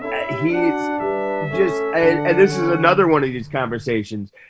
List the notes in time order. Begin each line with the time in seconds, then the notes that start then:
0.00 C#4 E4 A4 E5
0.29 G4
0.48 D4 F#4 F#5
0.99 G3 B4 E5
1.49 A3 C#4 A4
1.98 D3 D4 F#5
2.48 C#4